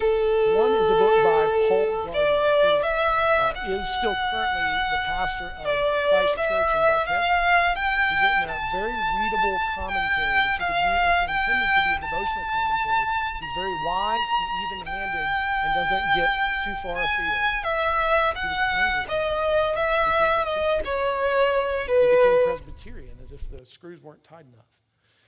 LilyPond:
\new Staff \with { instrumentName = "violin" } { \time 4/4 \tempo 4 = 85 a'2. d''4 | e''4 fis''2. | d''4 e''4 f''4 g''4 | a''2 g''4 f''4 |
g''4 a''2 ais''4~ | ais''4 g''2. | gis''4 e''4 fis''4 dis''4 | e''4 dis''8 cis''4. b'4 | }